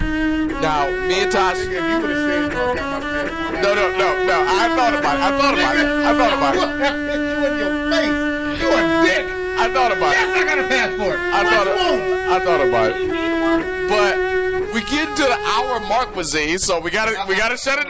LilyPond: \new Staff \with { instrumentName = "cello" } { \time 4/4 \tempo 4 = 119 dis'4 cis'8 fis'2 e'8 | d'4 b8 cis'8 d'8 e'8 fis'4~ | fis'4 e'8 d'8 cis'4 d'4~ | d'8 cis'8 d'2.~ |
d'4 e'4 fis'2~ | fis'2 f'4 fis'4~ | fis'2 e'4 fis'4~ | fis'4 gis'2. | }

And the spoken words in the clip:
Yeah. Now, me and uh, uh, Tosh. Nigga, if you would have said, "Do I got my passport?" I, No, no, no, no. I thought about it. I thought about it. I thought about it. Look, I hit you in your face. You a dick. I thought about Yes, it. Yes, I got a passport. I what thought you it, want? I thought about it. Do it. you need one? But we get into the hour mark with Z, so we gotta we gotta shut it